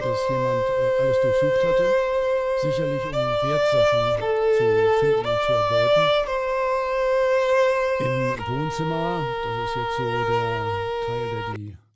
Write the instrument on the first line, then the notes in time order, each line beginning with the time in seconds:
violin
0.00 C5
3.12 D5
4.20 A4
5.24 D5
6.26 C5
8.38 A#4